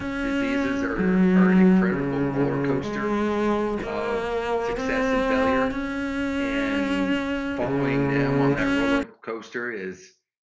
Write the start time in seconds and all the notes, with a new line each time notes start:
0.00 C#4
0.97 F#3
1.90 C#3
2.83 G#3
3.82 A#3
4.77 C4
5.71 C#4
7.64 C#3
8.58 C#4